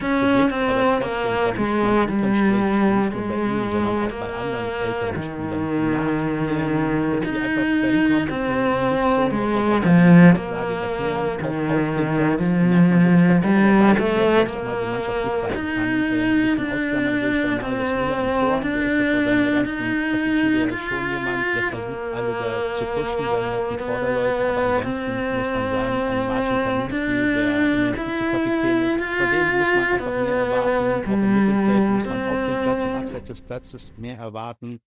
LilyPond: \new Staff \with { instrumentName = "cello" } { \time 4/4 \tempo 4 = 58 cis'8 c'8 ais8 gis8 g4 gis4 | ais4 dis2 dis'4 | c'4 gis8 f8 ais4 dis4 | f4 g8 a8 ais4 dis'4 |
d'4 c'4 d'4 dis'4 | f'4 ais2 b4 | c'2 d'4 e'4 | f'4 b4 g4 c'4 | }